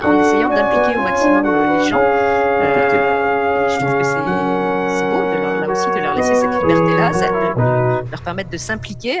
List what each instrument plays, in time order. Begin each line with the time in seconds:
0.00 tuba D4, trombone F#4, horn A4, trumpet F#5
0.46 tuba C#4, horn D5, trumpet G#5
0.73 tuba B3
0.95 tuba C#4, trombone F4, horn C#5
1.21 tuba D4
1.43 trombone F#4, horn A4, trumpet F#5
1.67 horn B4
1.90 tuba C#4, trombone G#4, horn C#5, trumpet F5
3.79 tuba C#3, trombone C#4, horn G#4
4.25 tuba F#3, horn A#4, trumpet F#5
5.67 trombone F#4, trumpet C#5
6.15 tuba B3, horn B4, trumpet D#5
6.40 trumpet C#5
6.63 tuba E3, trombone G#4
7.09 tuba F#3, trombone F#4, horn A#4
7.32 trombone E4
7.55 tuba B2, trombone D#4, horn F#4, trumpet B4